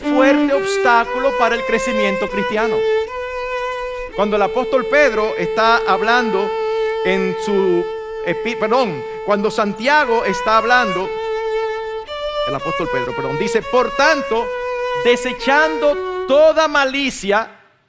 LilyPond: \new Staff \with { instrumentName = "violin" } { \time 4/4 \tempo 4 = 117 d'4 g'4 b'4 c''4~ | c''8 b'8 a'4 b'2 | a'1~ | a'1~ |
a'2.~ a'8 b'8~ | b'8 cis''4 a'2 d''8~ | d''8 cis''8 b'8 ais'4 cis''4. | b'2 ais'4 fis'4 | }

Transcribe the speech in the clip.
fuerte obstáculo para el crecimiento cristiano. Cuando el apóstol Pedro está hablando en su perdón, cuando Santiago está hablando, el apóstol Pedro, perdón, dice, por tanto, desechando toda malicia